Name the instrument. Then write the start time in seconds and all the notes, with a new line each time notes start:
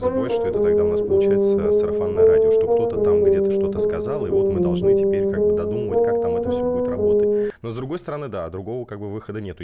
tuba
0.01 C4
0.28 A#3
0.52 G#3
1.08 G3
1.61 G#3
2.15 A3
2.66 A#3
2.95 G#3
3.21 G3
3.75 G#3
4.30 G3
4.54 F3
4.81 G3
5.34 G#3
5.91 A#3
6.45 B3
6.96 G#3